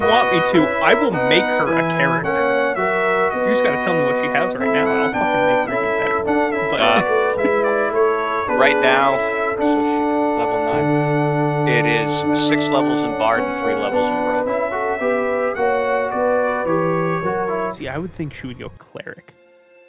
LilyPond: <<
  \new Staff \with { instrumentName = "trumpet" } { \time 4/4 \tempo 4 = 108 dis''4 e''4 fis''4 gis''4 | fis''4 e''4 dis''2~ | dis''16 e''8 fis''8 g''4 e''4 fis''8 e''16~ | e''16 d''4 e''8 d''8 cis''4 b'8. |
d''16 e''4 fis''2~ fis''8.~ | fis''2~ fis''8 e''8 fis''4~ | fis''2 e''2 | fis''4 d''4 cis''2 | }
  \new Staff \with { instrumentName = "horn" } { \time 4/4 b'4. ais'8 b'2 | cis''4 ais'4 b'2~ | b'16 a'4 b'4 a'4.~ a'16~ | a'16 b'2 a'4 gis'8.~ |
gis'16 a'2.~ a'8.~ | a'1 | cis''4 b'4. a'8 b'4 | cis''4 b'2 ais'4 | }
  \new Staff \with { instrumentName = "trombone" } { \time 4/4 fis'4 e'4 dis'4 e'4 | cis'4 fis'2.~ | fis'16 e'4 d'4 e'4 d'8 e'16~ | e'16 fis'4 e'2 d'8.~ |
d'16 e'4 d'2~ d'8.~ | d'1 | cis'4 d'4 e'8 fis'8 g'4 | fis'2 g'4 fis'8 e'8 | }
  \new Staff \with { instrumentName = "tuba" } { \time 4/4 b4 cis'4 b4 e4 | ais4 fis4 b2~ | b16 c'4 b4 cis'4 d'8 cis'16~ | cis'16 b8 a8 gis4 a4 b8.~ |
b16 cis'4 d'2 d8.~ | d2 d'4. cis'8 | b8 ais8 b4 cis'4 b4 | ais4 b4 e4 fis4 | }
>>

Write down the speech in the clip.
want me to, I will make her a character. You just got to tell me what she has right now, and I'll fucking make her even better. But Uh, right now, so she level nine. It is six levels in Bard and three levels in Rogue. See, I would think she would go cleric,